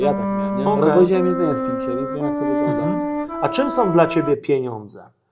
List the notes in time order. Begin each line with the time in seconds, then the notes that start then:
0.00 G3
1.11 C4
2.19 D4
3.27 E4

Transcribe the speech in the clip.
Ja tak miałem, nie? Okej. Rozwoziłem jedzenie w Sfinksie, więc wiem, jak to wygląda. Mhm. A czym są dla ciebie pieniądze?